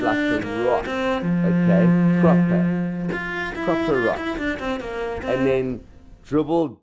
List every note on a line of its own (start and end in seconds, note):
0.00 0.42 D4
0.42 0.84 A#3
0.86 1.21 C4
1.21 3.09 F3
3.12 3.53 F4
3.55 3.93 E4
3.93 4.14 F4
4.16 4.37 E4
4.38 4.59 D4
4.59 4.80 C4
4.80 5.22 A#3
5.22 5.64 C4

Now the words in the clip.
like a rock, okay, proper, proper rock, and then dribbled